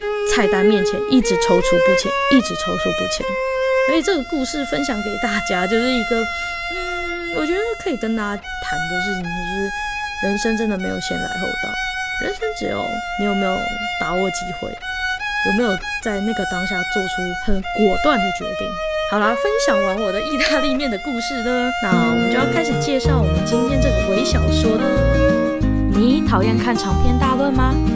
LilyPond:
\new Staff \with { instrumentName = "violin" } { \time 4/4 \tempo 4 = 75 gis'4. ais'8 c''8 cis''8 dis''4 | c''4 f''2.~ | f''2~ f''8 fis''4 gis''8~ | gis''4. fis''2 f''8~ |
f''2~ f''8 fis''8 gis''8 fis''16 gis''16 | fis''2 f''4 dis''4 | cis''4 dis''4 f''2~ | f''4 dis''2 cis''4 | }